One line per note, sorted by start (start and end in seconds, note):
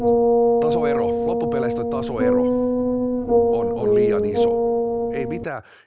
0.00 2.18 A#3
2.18 3.27 B3
3.27 3.79 A#3
3.79 4.33 G#3
4.33 5.42 A#3